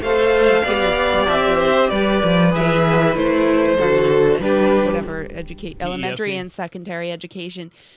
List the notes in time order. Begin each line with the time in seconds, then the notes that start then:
0.00 A3 A4 C5 F5
0.63 B3 G4 D5
1.28 C4 E5
1.59 C5
1.89 G3 B4 D5
2.23 F3
2.50 E3 G#4 E5
3.14 A3 E4 C5
3.78 D3 F#4 A4
4.39 G3 D4 G4 B4